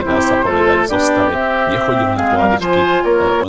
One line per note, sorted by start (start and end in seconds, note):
0.00 0.46 C3
0.00 0.45 E4
0.00 0.45 G4
0.00 0.86 C5
0.45 0.89 A3
0.45 0.88 F4
0.45 0.88 A4
0.87 1.31 B3
0.87 1.31 D4
0.87 2.17 G4
0.87 1.30 D5
1.31 2.58 C4
1.31 2.16 C4
1.31 2.16 E5
2.16 2.37 G#3
2.16 2.37 G#4
2.16 2.59 F5
2.37 2.59 G3
2.37 2.58 A#4
2.58 3.02 F3
2.58 3.43 F4
2.58 3.03 C5
2.58 3.04 G#5
3.04 3.43 A#3
3.04 3.43 A#4
3.04 3.43 C#5